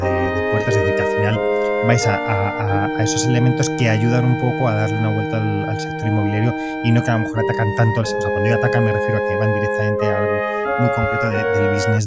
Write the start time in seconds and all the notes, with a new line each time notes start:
0.00 C4 D#4 G4 D#5
0.31 G#4
0.65 G3 A#4
1.31 G#3 C5 F5
1.99 A#3 D4 A#4
2.66 D#3 D#4 G5
6.00 D#4
7.34 G3 A#5
8.01 G#3 C5 G#5
9.98 G#4 D#5
10.64 C#4 C#5 F5
11.30 A#3 A#4 F#5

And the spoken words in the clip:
de, puertas, es decir, que al final vais a, esos elementos que ayudan un poco a darle una vuelta al, sector inmobiliario y no que a lo mejor atacan tanto, o sea, cuando yo atacan me refiero a que van directamente a algo muy concreto del business